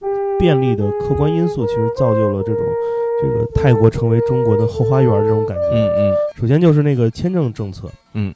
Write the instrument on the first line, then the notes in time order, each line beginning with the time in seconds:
horn
0.01 G4
0.79 G#4
1.59 A#4
1.95 C5
2.37 A#4
3.51 A4
3.94 A#4
4.73 A4
5.53 D5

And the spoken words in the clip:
便利的客观因素，其实造就了这种这个泰国成为中国的后花园这种感觉。嗯嗯。首先就是那个签证政策，嗯。